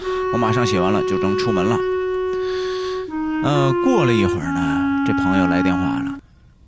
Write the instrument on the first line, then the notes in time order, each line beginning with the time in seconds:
clarinet
0.00 F#4
3.07 D#4
3.51 F4
4.40 C#4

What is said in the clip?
我马上写完了，就正出门了。呃，过了一会儿呢，这朋友来电话了，